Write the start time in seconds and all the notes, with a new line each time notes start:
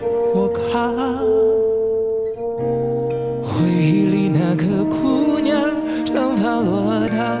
0.00 A#3
1.18 A3
2.35 A#3
3.51 D#3
4.70 D#4